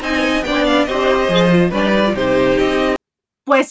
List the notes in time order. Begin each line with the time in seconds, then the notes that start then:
0.00 C4 D#4 D#5 G#5
0.44 B3 D4 D5 G5
0.65 F5
0.85 C4 G4 C5 D#5
1.28 F3 G#4
1.50 F4
1.70 G3 D4 B4 D5
1.91 D#4
2.06 F4
2.14 C3 D#4 G4 C5
2.58 C4 D#5